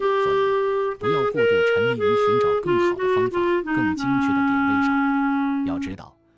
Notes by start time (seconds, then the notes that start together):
0.00 G4
1.00 G#4
1.34 A#4
1.97 G#4
2.63 F4
2.95 F#4
3.30 F4
3.63 D#4
3.95 C#4